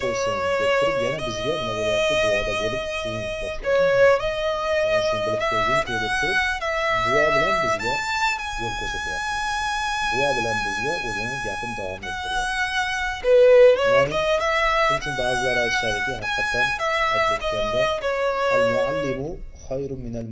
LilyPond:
\new Staff \with { instrumentName = "violin" } { \time 4/4 \tempo 4 = 100 cis''2 dis''2~ | dis''2 cis''4 dis''4~ | dis''4 e''8. fis''4~ fis''16 e''4~ | e''4 a''4 gis''2~ |
gis''1 | fis''2 b'4 cis''8 dis''8 | e''4 fis''2 gis''4 | e''4 dis''4 cis''2 | }